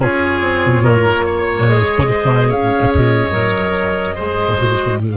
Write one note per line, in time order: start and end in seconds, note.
0.00 0.40 C#4
0.00 1.66 F4
0.00 0.83 G#4
0.00 1.68 C#5
0.40 0.82 C4
0.83 1.66 A#3
0.83 1.25 A#4
1.26 2.09 C#5
1.66 2.50 G#3
1.66 3.31 G#4
1.66 2.51 D#5
2.10 2.48 C5
2.48 3.31 C#4
2.48 4.14 C#5
2.48 2.92 F5
2.94 5.00 D#5
3.31 4.14 F#3
3.31 4.14 A#4
4.15 5.00 G#3
4.15 4.57 G#4
4.15 4.98 C5
4.57 4.98 F#4